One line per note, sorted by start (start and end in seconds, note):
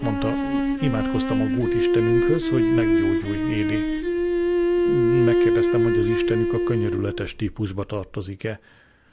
0.00 0.78 C#4
0.78 1.59 C4
1.61 2.41 F4
2.41 3.22 E4
3.23 4.02 D#4
4.02 7.26 F4